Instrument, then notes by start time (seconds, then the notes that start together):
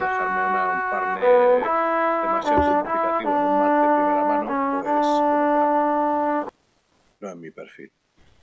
trombone
0.00 F#4
1.20 B3
1.64 E4
2.44 D4
2.85 E4
3.24 D4
4.47 C#4
4.84 D4